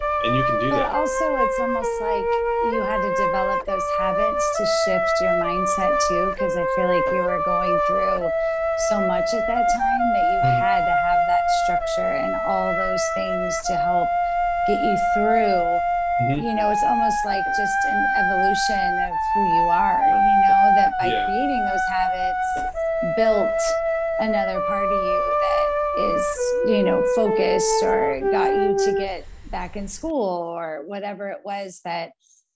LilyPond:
\new Staff \with { instrumentName = "flute" } { \time 4/4 \tempo 4 = 66 d''4 c''4 ais'4 c''4 | d''4 e''4 d''4 c''4 | d''4 e''4. f''16 g''16 f''4~ | f''4 e''2 f''4~ |
f''2 gis''4 g''4~ | g''4 a''4 g''4 fis''4~ | fis''4 e''2 d''4~ | d''4 b'4 a'4 g'4 | }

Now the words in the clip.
and you can do but that also it's almost like you had to develop those habits to shift your mindset too because i feel like you were going through so much at that time that you mm-hmm. had to have that structure and all those things to help get you through mm-hmm. you know it's almost like just an evolution of who you are you know that by yeah. creating those habits built another part of you that is you know focused or got you to get back in school or whatever it was that